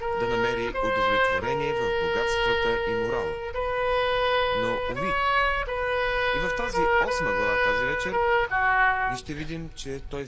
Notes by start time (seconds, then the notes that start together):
0.00 A#4
0.73 C5
1.41 A#4
3.54 B4
4.95 C#5
5.67 B4
6.73 A#4
7.06 B4
8.11 A#4
8.50 F#4